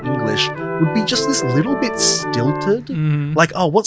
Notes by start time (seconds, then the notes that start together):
0.00 D3 D4 F#4 D5
0.54 E3 E4 G4 B4
0.83 D4 F#4
1.09 A3 C4 E4 C5
1.38 G3 B3
1.63 F#3 A3 A4 D5
1.94 E3 G4
2.19 D3 D4 F#4
2.46 C5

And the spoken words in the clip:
English, would be just this little bit stilted. Mm. Like, oh, what